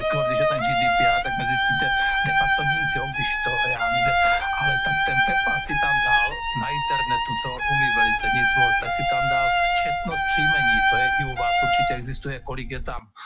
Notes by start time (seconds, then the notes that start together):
0.00 D#5
0.61 F5
1.24 G5
3.13 G#5
3.78 F5
4.40 G5
5.68 G#5
6.31 A#5
7.59 G#5
8.19 G5
8.84 F5
10.10 G5
11.35 F5